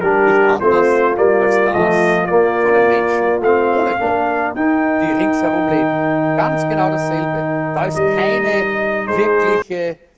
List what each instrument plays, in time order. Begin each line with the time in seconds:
0.00 tuba G3, trombone D4, horn G4, trumpet A#4
0.60 tuba A3, trombone C4, horn F4, trumpet C5
1.15 tuba G3, trombone A#3, trumpet D5
1.71 tuba F3, trombone A3, trumpet D#5
2.26 trombone A#3, tuba A#3, trumpet D5
3.40 tuba A3, trombone C4, trumpet F5
3.97 tuba A#3, trombone D4, horn A#4
4.55 tuba D#4, trombone D#4, trumpet G5
5.67 tuba D#3
7.94 tuba G3, trumpet D#5
9.07 tuba G#3, horn G#4, trumpet C5